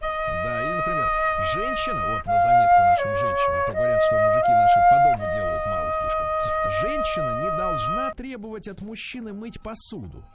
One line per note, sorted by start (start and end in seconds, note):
0.01 2.23 D#5
2.26 2.97 F5
2.97 3.71 C#5
3.73 4.42 D#5
4.42 5.16 F5
5.18 8.13 D#5